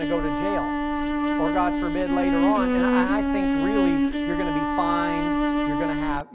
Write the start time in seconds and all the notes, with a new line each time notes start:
0.00 D4
2.06 C#4
2.56 B3
3.07 C#4
4.12 D4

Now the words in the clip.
to go to jail. Or God forbid later on, and I think really you're going to be fined. You're going to have,